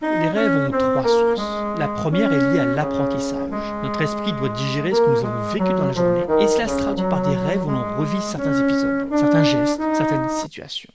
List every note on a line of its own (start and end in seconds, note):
0.01 0.35 D#4
0.35 0.69 C#4
0.71 1.03 C4
1.03 1.36 A#3
1.36 2.06 G#3
2.11 2.78 C#4
2.78 3.48 C#3
3.50 4.90 G#3
4.90 5.22 A#3
5.22 5.57 G#3
5.58 5.93 F#3
5.95 6.26 F3
6.26 6.61 D#3
6.65 6.96 C#3
6.96 7.66 F#3
7.66 8.35 G#3
8.36 9.05 C#4
9.10 9.78 D4
9.78 10.46 D#4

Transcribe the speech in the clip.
Les rêves ont trois sources. La première est liée à l'apprentissage. Notre esprit doit digérer ce que nous avons vécu dans la journée, et cela se traduit par des rêves où l'on revit certains épisodes, certains gestes, certaines situations.